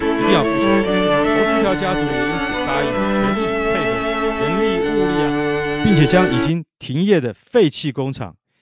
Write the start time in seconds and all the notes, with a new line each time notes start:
0.00 A3 C#4 E4 A4
0.19 D4 B4
0.42 E4 A4 C#5
0.61 G3
0.83 F#3 D4 D5
1.06 D3
1.24 A3 E5
1.44 C#4
1.66 D3 D4 F#5
2.12 D4
2.30 C#4
2.52 B3 B4
2.72 A3
2.91 G3 E5
3.33 A3 C#4 A4
4.81 D3 D4 F#5
5.88 E4
6.09 D4 F#4
6.29 C#4 E4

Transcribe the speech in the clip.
一定要复仇，洪师条家族也因此答应了，全力配合人力物力啊，并且将已经停业的废弃工厂，